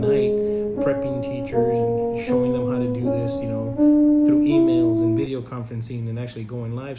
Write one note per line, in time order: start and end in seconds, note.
0.00 0.75 G#3
0.76 1.51 C#4
1.52 2.27 A#3
2.27 3.02 B3
3.04 3.76 C#4
3.76 4.49 D4
4.49 5.24 E4